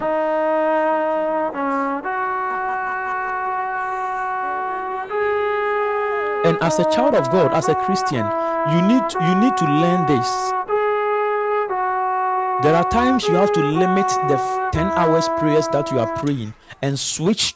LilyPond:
\new Staff \with { instrumentName = "trombone" } { \time 4/4 \tempo 4 = 118 dis'2. cis'4 | fis'1~ | fis'2 gis'2~ | gis'4 dis'4 e'4 fis'4 |
e'2 fis'2~ | fis'4 gis'2 fis'4~ | fis'2 gis'4 fis'4~ | fis'4 e'2. | }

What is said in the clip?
right here in this room tonight. and as a child of God, as a Christian, you need you need to learn this. There are times you have to limit the 10 hours prayers that you are praying and switch